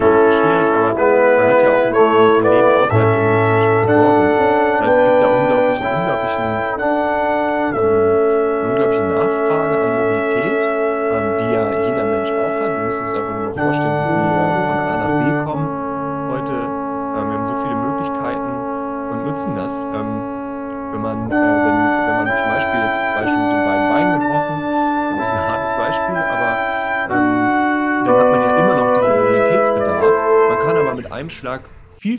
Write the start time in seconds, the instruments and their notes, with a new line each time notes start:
0.00 tuba A3, trombone C#4, horn E4, trumpet A4
0.96 tuba G#3, trombone B3, trumpet B4
1.92 tuba A3, trombone A3, trumpet C#5
2.41 trombone B3, trumpet D5
2.90 tuba A2, trombone C#4, horn A4, trumpet E5
3.85 tuba D4, trombone D4, trumpet F#5
4.38 tuba C#4
4.82 tuba B3, horn B4, trumpet G5
5.79 tuba C#4, trombone E4, horn A4
6.76 tuba D4, trombone D4, trumpet F#5
7.72 tuba A3, trombone C#4, trumpet E5
13.55 tuba D3, trombone D4, trumpet F#5
14.04 tuba E3
14.52 tuba F#3
15.03 tuba D3
15.47 tuba A3, trombone C#4, trumpet E5
21.28 tuba D4, trombone D4, trumpet F#5
22.23 tuba C#4, trombone E4, trumpet G5
23.22 tuba D4, trombone D4, trumpet F#5
24.20 trumpet A5
25.16 tuba C#4, trombone E4
26.14 trumpet G5
27.09 tuba D4, trombone F#4, trumpet F#5
28.05 tuba B3, horn B4, trumpet D5
29.01 tuba G#3, trombone E4, trumpet E5
29.78 trumpet D5
29.98 tuba A3, horn A4, trumpet C5